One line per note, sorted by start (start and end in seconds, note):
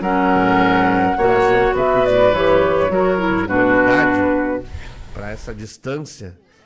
0.00 1.15 F#3
0.00 1.17 C#4
0.00 1.17 A#4
0.00 1.74 F#5
1.16 1.72 A#3
1.16 2.33 F#4
1.16 1.75 C#5
1.72 2.30 B3
1.72 2.91 B4
1.72 2.05 E5
2.05 2.34 D5
2.32 2.89 E3
2.32 2.89 G4
2.32 3.48 C#5
2.89 3.47 F#3
2.89 3.17 F#4
2.89 3.48 A#4
3.17 3.46 E4
3.47 4.62 B2
3.47 4.62 D4
3.47 4.63 F#4
3.47 4.63 B4